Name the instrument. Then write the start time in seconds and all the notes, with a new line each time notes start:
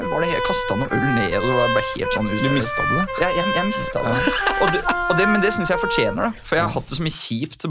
oboe
0.00 B4
0.89 G4
1.30 C5
2.02 B4
2.19 C5
2.63 D5
3.06 C5
3.95 B4
4.39 G4
4.83 F4
5.71 A#4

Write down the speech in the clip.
var det jeg kasta noe øl ned, og det var bare helt sånn Du useriøst. mista det? Jeg, jeg, jeg mista det. Og det, og det. Men det syns jeg fortjener, da. For jeg har hatt det så mye kjipt